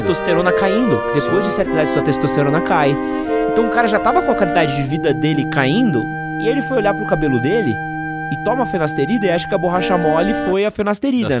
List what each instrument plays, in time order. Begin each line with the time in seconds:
0.00 tuba G3, cello G4, saxophone A#4, flute D#5
0.41 tuba A3, cello F4, saxophone C5
0.81 tuba A#3, saxophone A#4, flute D5
1.20 tuba B3, saxophone G#4
1.63 tuba C4, cello E4, saxophone G4, flute C5
2.04 cello D#4
3.24 tuba A3, saxophone C5, flute F5
4.06 tuba A#3, cello D4, saxophone A#4
4.86 tuba D#3, cello D#4, flute G5
9.74 tuba A#3, cello D4